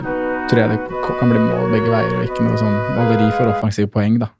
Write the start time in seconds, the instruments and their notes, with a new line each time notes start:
0.00 bassoon B2, clarinet D#4, oboe F#4, flute B4
0.85 bassoon B3, clarinet F#4, oboe B4
0.92 flute D#5
1.54 bassoon A#3, oboe C#5, flute C#5
2.24 bassoon B3, oboe B4, flute D#5
2.95 bassoon A#3, clarinet G#4, flute F5
3.28 bassoon G#3